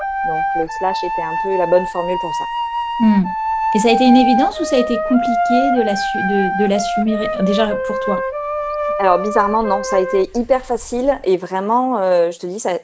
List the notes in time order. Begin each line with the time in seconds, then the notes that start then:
0.00 G5
0.67 A5
1.92 A#5
3.23 A5
3.87 G5
4.52 D#5
5.13 F5
5.75 G5
6.73 F5
7.06 D#5
7.35 D5
7.69 C5
8.31 D5
9.63 C5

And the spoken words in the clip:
Donc le slash était un peu la bonne formule pour ça. Hmm. Et ça a été une évidence ou ça a été compliqué de l'assumer déjà pour toi? Alors bizarrement, non, ça a été hyper facile et vraiment, euh, je te dis, ça,